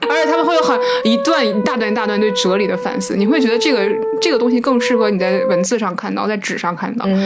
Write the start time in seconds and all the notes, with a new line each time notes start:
0.02 A#4
0.52 B4
1.01 C#5
1.51 B4
3.16 A4
4.63 B4
5.17 C5